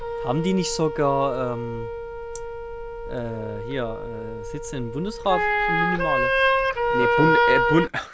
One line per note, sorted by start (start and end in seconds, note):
0.00 5.25 A#4
5.27 5.98 G#4
5.98 6.73 C5
6.75 7.88 A#4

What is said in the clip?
Haben die nicht sogar ähm, äh, hier äh, Sitze im Bundesrat, so minimale? Nee. Bund, äh, Bund,